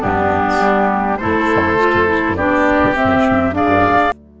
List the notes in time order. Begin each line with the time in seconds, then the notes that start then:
0.00 G2 B3 D4 G4
0.59 G3
1.17 A3 E4 A4 C5
1.78 F4
2.07 E4
2.36 B3 D4 G4 D5
2.94 C4 E5
3.51 D4 G#4 D5 F5